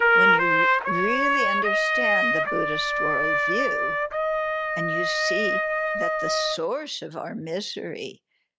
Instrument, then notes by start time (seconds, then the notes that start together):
trumpet
0.00 A#4
0.38 C5
0.84 C#5
1.63 D#5
2.46 D5
4.11 D#5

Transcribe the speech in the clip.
When you really understand the Buddhist worldview and you see that the source of our misery,